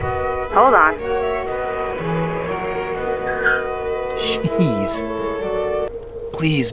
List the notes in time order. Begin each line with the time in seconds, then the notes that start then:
0.00 B3 F#4 B4 D#5
0.48 G#3 G#4 E5
0.98 A#3 F#4 C#5 F#5
1.20 E5
1.45 B3 B4 D#5
1.96 E3 G#4 C#5
2.46 F#3 F#4 A#4
2.92 B3 B4 D#5
4.20 A3
4.42 G#3 E4 E5
4.92 A3 A4 C#5
5.17 G#3
5.40 F#3 F#4 D5